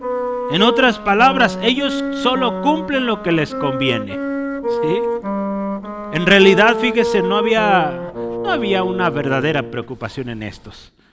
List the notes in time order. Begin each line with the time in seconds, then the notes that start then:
0.00 B3
0.56 A#3
0.85 G#3
1.17 F#3
1.74 C#4
2.33 F#3
2.91 G#3
3.48 C4
4.07 C#4
4.62 A#3
5.22 G3
5.81 G#3
6.38 A3
6.95 A#3
7.55 F3
8.12 A#2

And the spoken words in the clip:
En otras palabras, ellos solo cumplen lo que les conviene. ¿Sí? En realidad, fíjese, no había, no había una verdadera preocupación en estos.